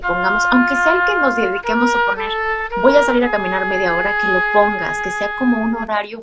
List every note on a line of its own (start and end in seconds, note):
0.02 1.63 F4
1.63 2.16 A#4
2.16 2.69 A4
2.70 3.21 A#4
3.21 5.87 G#4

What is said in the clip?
pongamos, aunque sea el que nos dediquemos a poner, voy a salir a caminar media hora, que lo pongas, que sea como un horario